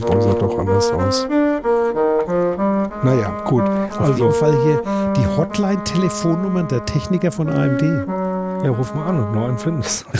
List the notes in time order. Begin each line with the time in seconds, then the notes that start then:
0.00 A#2
0.65 A#3
0.97 C4
1.28 D4
1.62 A#3
1.93 D#3
2.26 F3
2.56 G3
2.89 G#3
3.55 G3
3.89 G#3
4.18 A#3
4.84 G3
5.48 G#3
7.43 C#4
8.06 F#3
8.69 G#3